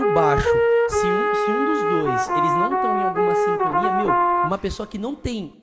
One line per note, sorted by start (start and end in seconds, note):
0.00 0.44 G#4
0.44 0.89 A#4
0.91 2.04 G#4
2.05 2.28 F#4
2.28 2.70 F4
2.70 3.15 F#4
3.15 3.59 G#4
3.59 3.70 F#4
3.72 3.82 F4
3.82 4.05 F#4
4.07 4.52 F4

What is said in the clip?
o baixo. Se um, se um dos dois eles não estão em alguma sintonia, meu, uma pessoa que não tem,